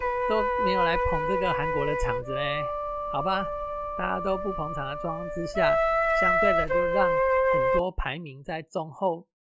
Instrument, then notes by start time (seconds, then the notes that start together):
flute
0.00 B4
2.21 D5
5.54 E5
6.69 C5